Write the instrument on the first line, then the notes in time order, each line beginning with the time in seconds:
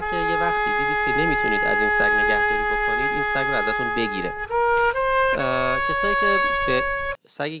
oboe
0.00 G#4
4.49 A#4
4.93 C5
5.37 C#5